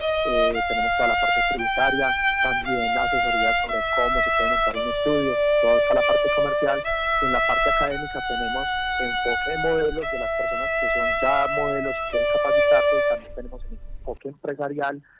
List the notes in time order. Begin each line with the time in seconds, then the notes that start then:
0.00 D#5
0.53 F5
1.58 G5
2.65 F5
3.68 E5
4.74 D5
6.84 E5
7.90 F#5
10.02 E5
12.12 D5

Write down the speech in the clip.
eh, tenemos toda la parte tributaria, también asesoría sobre cómo se puede montar un estudio, todo está la parte comercial. En la parte académica tenemos enfoque de modelos de las personas que son ya modelos y quieren capacitarse y también tenemos enfoque empresarial